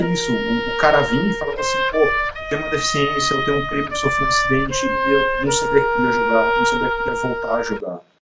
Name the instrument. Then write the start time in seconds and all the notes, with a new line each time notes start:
oboe
0.01 A#4
1.56 C5
1.92 D5
2.34 D#5
3.90 D5
4.70 C5
5.46 A#4